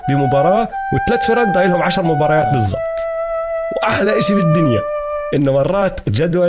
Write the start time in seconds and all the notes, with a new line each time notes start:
0.00 F#5
0.71 G5
2.01 F#5
2.71 E5
4.04 D5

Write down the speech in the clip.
بمباراة والثلاث فرق ضايل لهم 10 مباريات آه. بالضبط. وأحلى شيء بالدنيا إنه مرات جدول